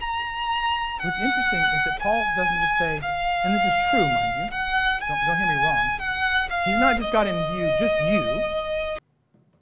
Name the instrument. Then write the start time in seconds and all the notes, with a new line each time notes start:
violin
0.00 A#5
0.99 F#5
1.99 G#5
3.02 F5
4.50 F#5
5.00 G#5
5.99 F#5
6.50 F5
7.00 D#5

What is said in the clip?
What's interesting is that Paul doesn't just say, and this is true, mind you, don't, don't hear me wrong. He's not just got in view just you,